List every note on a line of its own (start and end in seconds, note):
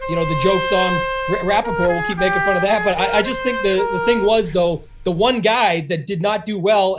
0.00 1.61 C5
1.63 1.87 A#4
1.87 2.14 G#4
2.17 2.66 G4
2.66 2.93 G#4
2.97 3.23 A#4
3.23 3.76 C5
3.76 4.30 A#4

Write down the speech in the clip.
You know, the jokes on R- Rappaport. We'll keep making fun of that, but I, I just think the the thing was though the one guy that did not do well.